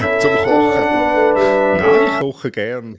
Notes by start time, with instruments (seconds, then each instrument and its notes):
0.00 tuba C#4, trombone E4, horn A4, trumpet E5
0.44 trombone D4, tuba D4, trumpet F#5
0.68 tuba C#4
0.93 tuba B3, horn B4
1.14 tuba A3
1.35 tuba G3, trumpet E5
1.80 tuba A3, trombone C#4, horn A4